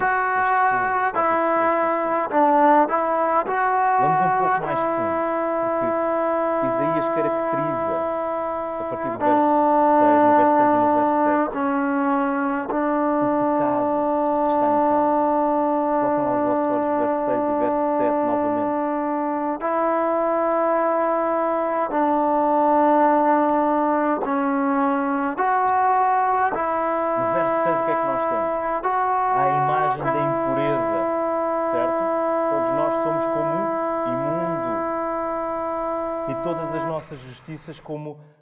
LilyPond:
\new Staff \with { instrumentName = "trombone" } { \time 4/4 \tempo 4 = 52 fis'4 e'4 d'8 e'8 fis'4 | e'1 | d'2 cis'4 d'4~ | d'1~ |
d'4 e'2 d'4~ | d'4 cis'4 fis'4 e'4~ | e'4 fis'4 e'2~ | e'1 | }